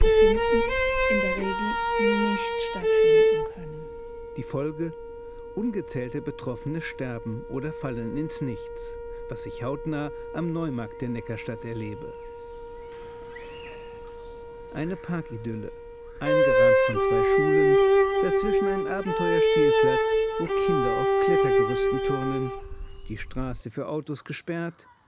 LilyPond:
\new Staff \with { instrumentName = "violin" } { \time 4/4 \tempo 4 = 85 a'8 ais'8 c''4 ais'2 | a'4 ais'2.~ | ais'1~ | ais'1~ |
ais'1~ | ais'2. c''4 | g'2. a'4~ | a'4 g'2. | }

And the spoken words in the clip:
befinden, in der Regel nicht stattfinden können. Die Folge Ungezählte Betroffene sterben oder fallen ins Nichts, was ich hautnah am Neumarkt der Neckarstadt erlebe. Eine Parkidylle, eingerahmt von zwei Schulen, dazwischen ein Abenteuerspielplatz, wo Kinder auf Klettergerüsten turnen, die Straße für Autos gesperrt,